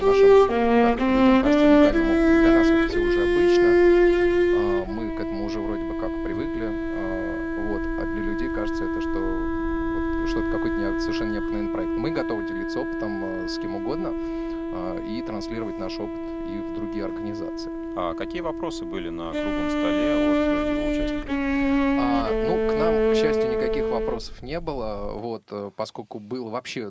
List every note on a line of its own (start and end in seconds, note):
0.00 0.48 G4
0.48 0.97 A#3
0.98 1.44 C4
1.44 1.92 D4
1.93 2.89 E4
2.92 4.85 F4
4.86 19.32 E4
19.32 21.26 D4
21.27 22.24 C#4
22.25 24.18 A3